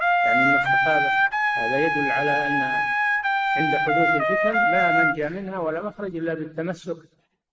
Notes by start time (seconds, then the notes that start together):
0.00 F5
0.65 G5
1.31 G#5
3.23 G5
3.88 F5
4.19 D#5
4.52 F5